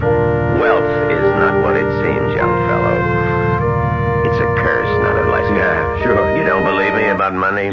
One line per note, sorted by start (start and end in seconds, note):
0.00 0.60 A#3
0.00 2.38 D4
0.00 1.19 F4
0.00 2.39 A#4
0.60 1.17 A3
1.17 2.37 G3
1.17 1.78 G4
1.78 2.98 A#4
2.39 3.58 F3
2.39 5.98 F4
2.39 3.59 C5
3.01 3.60 A4
3.58 4.78 A#3
3.58 7.19 A#4
3.58 5.99 D5
4.82 5.99 G#3
5.98 7.19 G3
5.98 6.58 D#4
5.98 7.19 D#5
6.60 7.19 D4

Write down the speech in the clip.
Wealth is not what it seems, young fellow. It's a curse, not a blessing. Yeah, sure. You don't believe me about money?